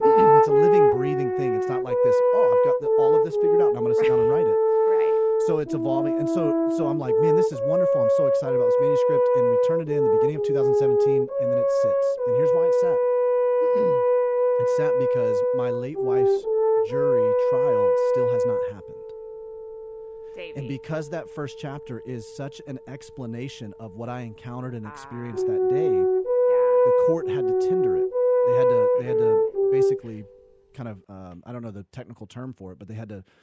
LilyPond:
\new Staff \with { instrumentName = "horn" } { \time 4/4 \tempo 4 = 64 a'8 gis'8 fis'4 b'4 a'8 gis'8 | a'2 e'4. a'8 | cis''4 b'4. a'8 gis'4 | cis''4 b'2.~ |
b'4 g'8 a'8 b'2 | a'1~ | a'2. fis'4 | b'4 fis'4 b'4 a'8 g'8 | }